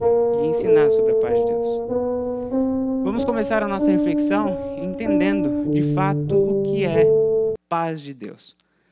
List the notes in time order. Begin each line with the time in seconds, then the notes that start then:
0.00 A#3
0.64 A3
1.27 A#3
1.88 B3
2.50 C4
3.16 C#4
3.78 D4
4.41 C#4
5.05 D4
5.64 D3
6.29 G3
6.92 A3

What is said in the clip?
e ensinar sobre a paz de Deus. Vamos começar a nossa reflexão entendendo, de fato, o que é paz de Deus.